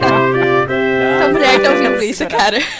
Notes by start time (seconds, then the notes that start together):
0.00 C3 E4 G4 C5
0.33 F4 D5
0.66 C4 G4 C5 E5
1.33 G3 B4 D5
1.66 F4